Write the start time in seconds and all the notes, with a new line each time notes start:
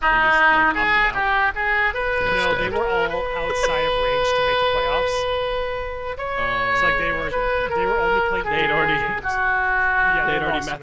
0.01 D#4
0.74 G#4
1.13 G4
1.55 G#4
1.94 B4
2.71 A#4
3.09 B4
6.17 C#5
7.31 B4
7.69 A#4
8.44 G#4
9.23 F#4